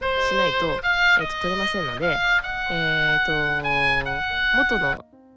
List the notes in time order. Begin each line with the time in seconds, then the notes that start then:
0.01 C5
0.83 F5
1.19 D#5
2.01 F5
2.43 F#5
3.63 G#5
4.05 F#5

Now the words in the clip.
しないと、えっ、ー、と、取れませんので、えっ、ー、と、元の